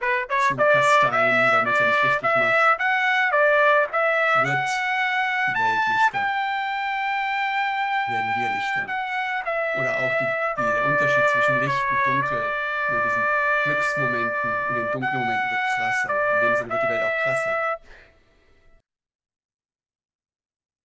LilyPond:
\new Staff \with { instrumentName = "trumpet" } { \time 4/4 \tempo 4 = 108 b'8 cis''8 d''4 e''4 d''4 | e''4 fis''4 d''4 e''4 | fis''2 a''4 g''4~ | g''1 |
fis''4 e''2 d''4~ | d''4 cis''4 d''2~ | d''2. fis''4~ | fis''4 d''4 e''2 | }